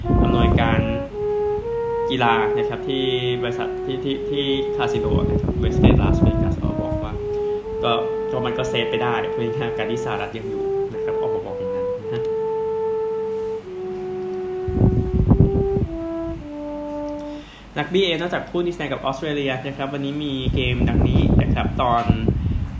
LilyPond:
\new Staff \with { instrumentName = "horn" } { \time 4/4 \tempo 4 = 110 f'4 cis'4 gis'4 ais'4 | gis'4 fis'2~ fis'8 gis'8~ | gis'2 fis'4 e'4 | dis'4 gis'4 a'2~ |
a'2. g'4 | a'4 b'4 a'2~ | a'4 fis'2. | g'4 e'4 d'2 | }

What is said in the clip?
อำนวยการกีฬานะครับที่บริษัทที่ที่ที่คาสิโนนะครับ เวสเกตลาสเวกัสออกมาบอกว่าก็ก็มันก็เซฟไปได้เพราะงานการที่สหรัฐยังอยู่นะครับออกมาบอกอย่างนั้นนะฮะนักบี้เอนอกจากคู่นิวซีแนกับออสเตรเลียนะครับวันนี้มีเกมดังนี้นะครับตอน